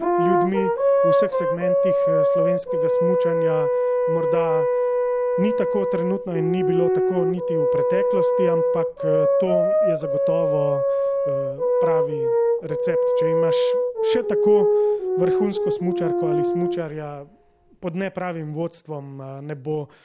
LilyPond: \new Staff \with { instrumentName = "horn" } { \time 4/4 \tempo 4 = 114 f'4 ais'8 cis''4 c''8 cis''4~ | cis''4 b'2.~ | b'1 | fis'2 b'2~ |
b'4 cis''4 dis''4 cis''4~ | cis''2 b'4 ais'4 | b'2~ b'8 a'8 gis'4~ | gis'8 fis'4 gis'8 f'2 | }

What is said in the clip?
ljudmi v vseh segmentih eh, slovenskega smučanja. Morda ni tako trenutno in ni bilo tako niti v preteklosti, ampak eh, to je zagotovo eh, pravi recept. Če imaš še tako vrhunsko smučarko ali smučarja, pod nepravim vodstvom ne bo